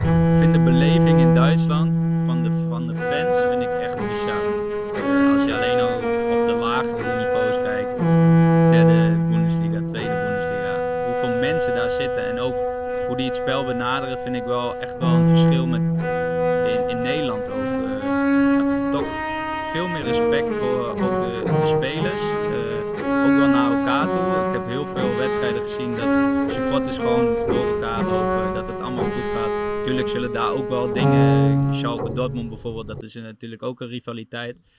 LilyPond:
\new Staff \with { instrumentName = "double bass" } { \time 4/4 \tempo 4 = 60 e2. b4 | gis4 cis'8 b8 ais4 b4 | e2 b2~ | b2. e4 |
b4. c'8 cis'4 dis'4 | ais8 gis8 fis8 dis8 gis4 cis'4 | fis4 gis4 cis'8 c'8 ais8 gis8 | fis4 gis2 cis4 | }